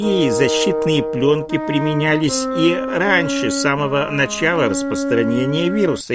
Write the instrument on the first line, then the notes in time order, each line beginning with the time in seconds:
bassoon
0.00 D#3
1.48 D#4
2.27 C4
3.00 C#4
3.77 G#3
4.50 C#4